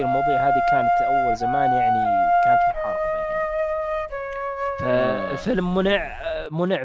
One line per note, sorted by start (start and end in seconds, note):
0.00 1.36 F5
1.38 2.05 F#5
2.05 2.73 F5
2.73 4.09 D#5
4.09 5.46 C#5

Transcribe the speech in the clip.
المواضيع هذه كانت أول زمان يعني كانت محاربة يعني. فالفيلم منع منع